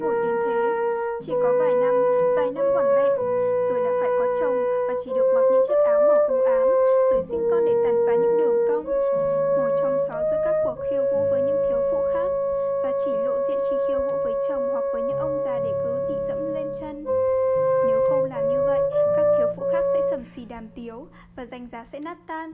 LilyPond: \new Staff \with { instrumentName = "horn" } { \time 4/4 \tempo 4 = 95 ais'2 b'2 | cis''4 b'2. | c''4 d''4 c''4. ais'8~ | ais'2 cis''2 |
dis''4 cis''2.~ | cis''1~ | cis''2. c''4~ | c''4 cis''4 d''4 cis''4 | }